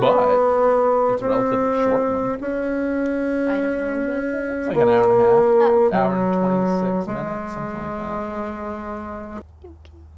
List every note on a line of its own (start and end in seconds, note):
0.00 1.18 B3
1.20 2.37 C4
2.41 4.73 C#4
4.73 5.91 A#3
5.91 7.06 F#3
7.06 9.41 G#3